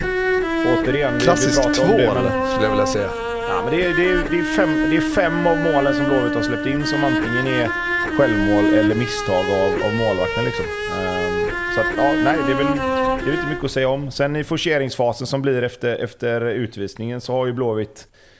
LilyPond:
\new Staff \with { instrumentName = "cello" } { \time 4/4 \tempo 4 = 141 fis'4 e'4 d'2~ | d'4 c'2 ais4~ | ais4 f'8 d'8 dis'2 | d'1 |
dis'4 f'8 dis'8 f'4 dis'4~ | dis'4 gis'2 ais'4~ | ais'4 gis'2 f'4 | dis'4 cis'4 c'4 f'4 | }